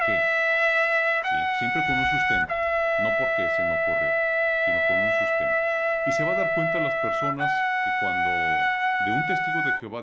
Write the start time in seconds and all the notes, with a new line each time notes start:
0.00 E5
1.23 F#5
2.48 E5
7.39 F#5